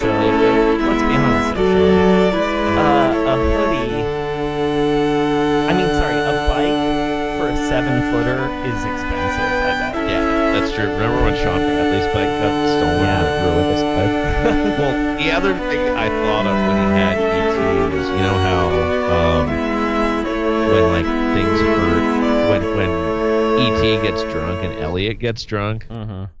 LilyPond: <<
  \new Staff \with { instrumentName = "violin" } { \time 4/4 \tempo 4 = 77 a'4 e''4 d''2 | cis''4 fis''2.~ | fis''2.~ fis''8. g''16~ | g''8. e''4 fis''2~ fis''16~ |
fis''1~ | fis''4 e''2 fis''4 | d''4 e''4 cis''4 e''4~ | e''8 d''8 cis''2. | }
  \new Staff \with { instrumentName = "violin" } { \time 4/4 e'2 a'4 b'4 | a'1~ | a'2~ a'8. b'4~ b'16~ | b'8. a'2.~ a'16~ |
a'1 | b'2 a'8 g'8 fis'4~ | fis'4 e'2.~ | e'1 | }
  \new Staff \with { instrumentName = "viola" } { \time 4/4 cis'4 b4 fis'4 e'4~ | e'4 d'2.~ | d'1~ | d'8. e'4 d'2~ d'16~ |
d'1~ | d'2 cis'2 | b2 a4 b8 a8 | b4 a2. | }
  \new Staff \with { instrumentName = "cello" } { \time 4/4 a4 gis4 fis4 gis4 | a4 d2.~ | d4.~ d16 d'4 b4~ b16~ | b8. cis'4 d'2 d16~ |
d2 d'4. cis'8 | b8 a8 g4 a4 ais4 | b4 gis4 a4 gis4~ | gis4 a2. | }
>>